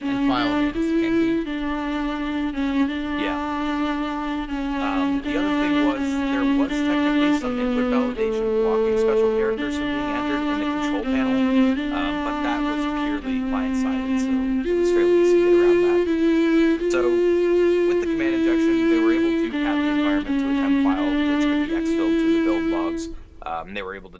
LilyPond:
\new Staff \with { instrumentName = "viola" } { \time 4/4 \tempo 4 = 83 cis'8 d'8 e'4 d'4. cis'8 | d'2~ d'16 cis'4 d'8.~ | d'16 cis'4 d'4 b4 a8.~ | a4~ a16 d'2 c'8.~ |
c'16 d'2 c'4.~ c'16~ | c'16 f'2 e'4 f'8.~ | f'4 e'2 d'4 | cis'4 d'4 e'2 | }